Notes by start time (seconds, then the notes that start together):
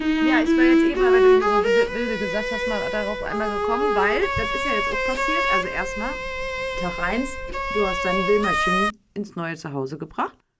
0.00 D#4
0.45 E4
0.95 F#4
1.41 G#4
1.64 A#4
1.87 B4
3.29 G#4
4.22 C#5
4.92 C5
5.16 C#5
5.63 C5
7.53 C#5
8.43 D#5